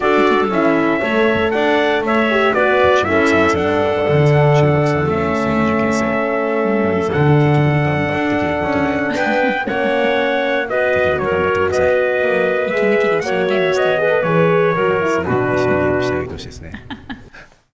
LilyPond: <<
  \new Staff \with { instrumentName = "trumpet" } { \time 4/4 \tempo 4 = 118 d''4 e''2 fis''4 | e''4 d''4 e''4 fis''4~ | fis''2 e''2~ | e''2 fis''2~ |
fis''2 g''4 fis''4~ | fis''4 dis''4 cis''4 dis''4~ | dis''4 e''4 fis''8 e''8 dis''4 | cis''2 b'2 | }
  \new Staff \with { instrumentName = "clarinet" } { \time 4/4 a'2 cis''4 d''4 | cis''4 b'4 a'2~ | a'1~ | a'1~ |
a'2 b'4 cis''4~ | cis''4 b'4 ais'4 b'4~ | b'2 cis''4. b'8~ | b'4 ais'4 fis'2 | }
  \new Staff \with { instrumentName = "horn" } { \time 4/4 fis'4 e'4 a'2~ | a'8 g'8 fis'4 e'4 d'4~ | d'2 cis'2~ | cis'2 d'2~ |
d'2. cis'4~ | cis'4 fis'2.~ | fis'4 gis'4 fis'4. gis'16 a'16 | gis'4 fis'8 e'8 d'2 | }
  \new Staff \with { instrumentName = "double bass" } { \time 4/4 d'4 cis'4 a4 d'4 | a4 b4 cis'4 d'4 | d2 a2~ | a2 d2 |
d'4 cis'4 b4 ais4~ | ais4 b4 fis4 b4 | ais4 gis4 ais4 b4 | e4 fis4 b,2 | }
>>